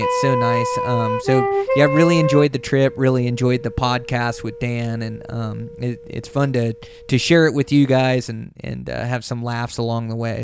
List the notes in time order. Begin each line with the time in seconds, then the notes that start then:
0.00 B4
1.23 G4
1.66 C5
2.47 A#4